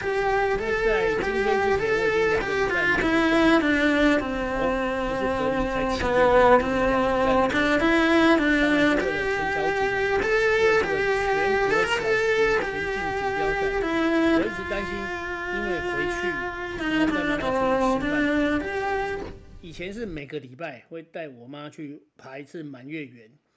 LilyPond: \new Staff \with { instrumentName = "cello" } { \time 4/4 \tempo 4 = 100 g'4 a'4 g'4 a'4 | g'8 f'8 e'4 d'4 c'4~ | c'2 b4 c'4~ | c'8 d'8 e'4 d'4 g'4~ |
g'4 a'4 g'4. a'16 ais'16 | a'4 g'2 e'4 | f'1 | dis'8 d'8 c'4 d'4 g'4 | }